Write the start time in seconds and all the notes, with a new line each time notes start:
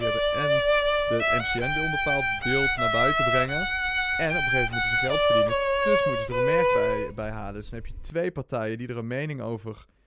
0.00 D5
1.20 E5
1.40 F#5
1.60 G5
2.41 F#5
2.77 E5
3.48 F#5
4.29 G5
4.72 F#5
5.09 D5
5.48 C#5
6.30 B4